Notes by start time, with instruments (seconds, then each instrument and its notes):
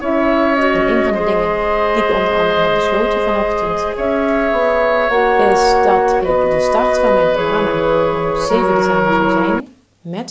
0.00 bassoon C#4, clarinet E4, oboe C#5, flute E5
0.55 clarinet F#4, flute D#5
1.10 bassoon G#3, clarinet G#4, oboe C5
3.96 bassoon C#4, oboe C#5, flute E5
4.52 bassoon B3
5.09 bassoon A#3, clarinet F#4, flute F#5
6.23 bassoon B3, oboe B4, flute D#5
7.35 bassoon E3, clarinet G#4, flute C#5
8.48 bassoon F#3, clarinet F#4, oboe A#4
9.05 clarinet E4